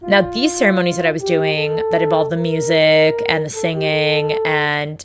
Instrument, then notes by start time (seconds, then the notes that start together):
horn
0.01 F4
1.19 G4
1.55 A4
2.34 A#4
3.53 A4
3.73 G4
3.90 A4